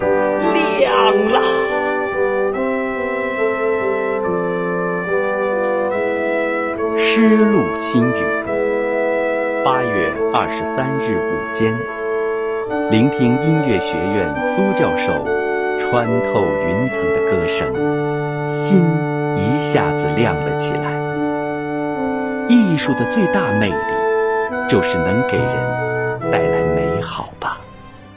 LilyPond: <<
  \new Staff \with { instrumentName = "trumpet" } { \time 4/4 \tempo 4 = 71 g'4 d''2 e''4~ | e''4 d''2 e''4 | cis''4. d''8 e''4. d''8 | cis''2. fis''4~ |
fis''4 g''4 fis''4 e''4~ | e''4 fis''2.~ | fis''2. gis''4 | a''4 fis''2 e''4 | }
  \new Staff \with { instrumentName = "horn" } { \time 4/4 d'4 g'2. | a'2 g'8 f'8 e'4~ | e'1~ | e'2 a'2~ |
a'4 b'4 fis'4 b'4 | a'1~ | a'2. b'4 | a'4 b'4. a'8 gis'4 | }
  \new Staff \with { instrumentName = "trombone" } { \time 4/4 b8 a8 b8 c'8 d'8 b8 c'4~ | c'2 b2 | a2 b2 | a2 e'4 d'4~ |
d'1 | cis'4 d'2.~ | d'1 | e'2 dis'4 b4 | }
  \new Staff \with { instrumentName = "tuba" } { \time 4/4 g8 fis8 g8 a8 b8 g8 c'8 b8 | a8 g8 f4 g4 gis4 | a2 gis2 | a2. d'4 |
cis'4 b4 a4 g4 | a4 d2.~ | d4 d'4 c'4 b4 | a4 b4 b,4 e4 | }
>>